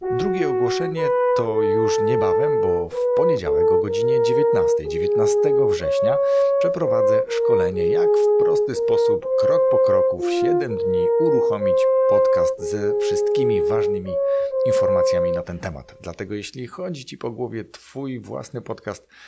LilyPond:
\new Staff \with { instrumentName = "horn" } { \time 4/4 \tempo 4 = 124 fis'2 b'4 a'4~ | a'2 b'4 a'4 | ais'2 gis'2 | cis''2 c''4 ais'4 |
gis'2 ais'4 c''4~ | c''4 f'4 ais'2 | c''2 gis'2~ | gis'4 cis''4 c''2 | }